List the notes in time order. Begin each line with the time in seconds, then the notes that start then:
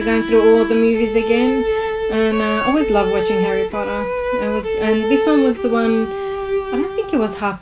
0.00 E4
0.93 A4
2.30 C#5
2.78 A4
3.72 B4
4.63 A4
5.56 G4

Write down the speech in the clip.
going through all the movies again, and uh, I always love watching Harry Potter. I was, and this one was the one. I don't think it was Half